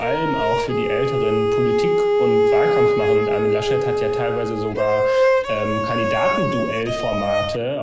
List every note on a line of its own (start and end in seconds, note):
0.00 0.68 A#4
0.68 4.74 G#4
4.76 5.44 C5
5.44 6.85 C#5
6.85 7.56 D#5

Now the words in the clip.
allem auch für die Älteren Politik und Wahlkampf machen. Und Armin Laschet hat ja teilweise sogar ähm, Kandidatenduellformate